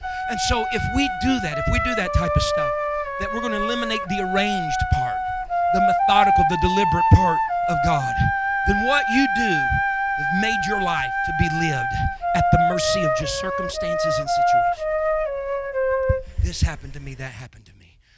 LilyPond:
\new Staff \with { instrumentName = "flute" } { \time 4/4 \tempo 4 = 118 fis''2. e''4 | d''2 cis''2 | fis''2~ fis''8. f''4 g''16~ | g''8. a''2 f''4 g''16~ |
g''1~ | g''1 | f''4 dis''4 cis''4 dis''4 | f''4 dis''4 cis''4 c''4 | }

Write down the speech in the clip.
And so if we do that, if we do that type of stuff, that we're going to eliminate the arranged part, the methodical, the deliberate part of God, then what you do is made your life to be lived at the mercy of just circumstances and situations. This happened to me, that happened to me.